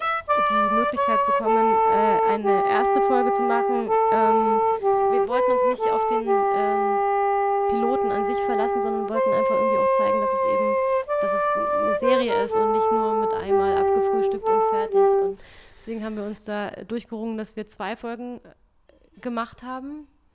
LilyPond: \new Staff \with { instrumentName = "saxophone" } { \time 4/4 \tempo 4 = 125 e''8 d''4. cis''4 a'4~ | a'4 g'2. | a'2 g'4 b'4 | a'4 g'2.~ |
g'2. c''4~ | c''2. d''4~ | d''4 c''8 ais'8 a'2 | g'2 a'4 g'4 | }